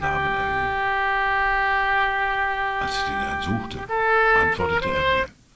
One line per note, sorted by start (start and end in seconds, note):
0.00 3.86 G4
3.88 4.57 A4
4.58 4.81 A#4
4.81 5.26 C5